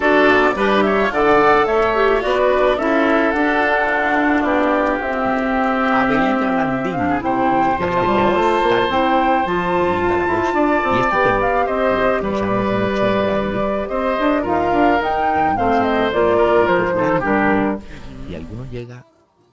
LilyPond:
<<
  \new Staff \with { instrumentName = "flute" } { \time 4/4 \tempo 4 = 108 d''4. e''8 fis''4 e''4 | d''4 e''4 fis''2 | d''4 e''2.~ | e''8 f''8 g''4 a''2 |
g''4 a''2. | g''8 f''8 dis''4 d''2~ | d''4 dis''4 f''4 g''4 | f''8 dis''8 d''4 c''4 ais'4 | }
  \new Staff \with { instrumentName = "oboe" } { \time 4/4 a'4 b'8 cis''8 d''4 cis''4 | b'4 a'2. | g'1~ | g'8. gis'16 c''2.~ |
c''2. d''4~ | d''4 c''4 b'2~ | b'4 c''4 ais'2 | c''4. ais'4 a'8 g'4 | }
  \new Staff \with { instrumentName = "clarinet" } { \time 4/4 fis'4 g'4 a'4. g'8 | fis'4 e'4 d'2~ | d'4 c'2.~ | c'8 d'8 e'4 f'2 |
e'4 f'2. | g'1~ | g'2 f'4 dis'4 | c'4 f'4. dis'8 d'4 | }
  \new Staff \with { instrumentName = "bassoon" } { \time 4/4 d'4 g4 d4 a4 | b4 cis'4 d'2 | b4 c'2.~ | c'4 c4 f8 g8 a8 ais8 |
c'4 f4 f'8 e'8 d'8 c'8 | b4 c'4 g2~ | g4 c'8 d'8 dis'8 d'8 dis'4 | a4 ais4 f4 g4 | }
>>